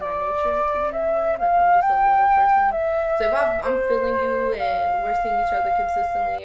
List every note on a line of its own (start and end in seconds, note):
0.00 0.91 D5
0.91 1.37 E5
1.38 1.81 F5
1.81 2.71 G5
2.71 3.62 E5
3.64 4.55 C5
4.58 6.38 F5